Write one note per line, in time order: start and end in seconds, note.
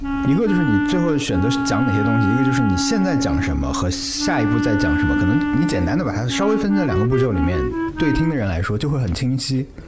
0.00 0.42 C#4
0.42 1.25 D4
1.25 4.16 C#4
4.16 6.25 D4
6.26 6.66 C#4
6.66 6.87 D4
6.87 7.07 F#4
7.08 7.28 G4
7.28 7.49 C#4
7.49 7.70 F#4
7.70 7.90 E4
7.92 8.34 D#4